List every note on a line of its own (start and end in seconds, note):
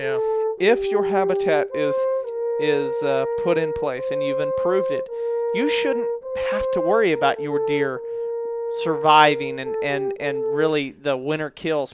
0.00 0.57 A4
0.58 1.69 G4
1.69 2.23 C5
2.23 3.93 A#4
3.95 5.08 C5
5.08 6.21 A#4
6.21 7.06 C5
7.09 7.35 A#4
7.35 7.91 A4
7.92 9.62 A#4
9.62 9.89 A4
9.89 10.17 G4
10.18 10.75 A4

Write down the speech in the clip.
yeah. if your habitat is is uh, put in place and you've improved it, you shouldn't have to worry about your deer surviving and, and, and really the winter kills